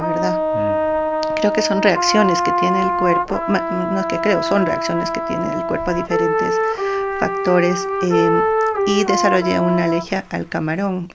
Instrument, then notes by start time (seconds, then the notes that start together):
trombone
0.00 D#4
1.95 F4
3.32 E4
6.09 A4
6.77 G4
8.09 A4
8.75 G4
9.07 F4
9.40 E4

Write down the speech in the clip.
verdad. Mm creo que son reacciones que tiene el cuerpo, no es que creo, son reacciones que tiene el cuerpo a diferentes factores em, y desarrollé una alergia al camarón,